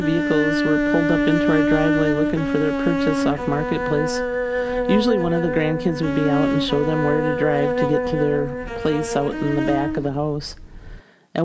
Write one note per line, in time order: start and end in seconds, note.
0.00 2.33 D4
2.36 3.36 C#4
3.36 6.02 B3
6.02 6.68 C#4
6.68 8.66 B3
8.66 9.31 A#3
9.31 9.98 D#4